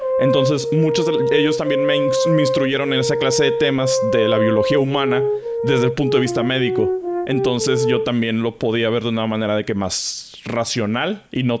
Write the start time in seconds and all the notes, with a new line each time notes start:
0.00 C5
0.55 A#4
1.63 C5
2.71 A#4
3.76 C5
4.86 G#4
5.42 A#4
5.97 G#4
6.24 F4
6.52 F#4
7.01 F4
7.27 G4
7.57 A4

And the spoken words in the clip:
Entonces, muchos de ellos también me, me, instruyeron en esa clase de temas de la biología humana desde el punto de vista médico. Entonces, yo también lo podía ver de una manera de que más racional y no